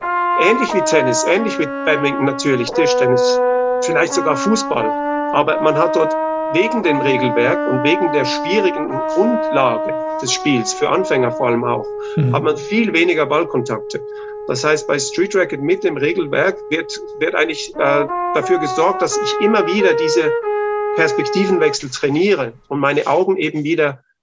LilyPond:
\new Staff \with { instrumentName = "trombone" } { \time 4/4 \tempo 4 = 88 f'4 dis'4 cis'2 | b2 cis'4 d'4 | dis'2 d'2~ | d'4 dis'2 fis'4 |
dis'4 gis'2.~ | gis'1~ | gis'2 dis'8 f'8 fis'4 | gis'4 ais'4 gis'2 | }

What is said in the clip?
ähnlich wie Tennis, ähnlich wie Badminton natürlich, Tischtennis, vielleicht sogar Fußball. Aber man hat dort wegen dem Regelwerk und wegen der schwierigen Grundlage des Spiels, für Anfänger vor allem auch, mhm. hat man viel weniger Ballkontakte. Das heißt, bei Street Racket mit dem Regelwerk wird, wird eigentlich äh, dafür gesorgt, dass ich immer wieder diese Perspektivenwechsel trainiere und meine Augen eben wieder